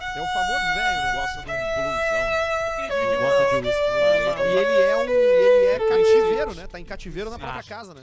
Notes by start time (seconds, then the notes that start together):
0.00 F#5
1.47 E5
2.89 C#5
3.63 D5
4.36 C#5
5.07 B4
5.77 A4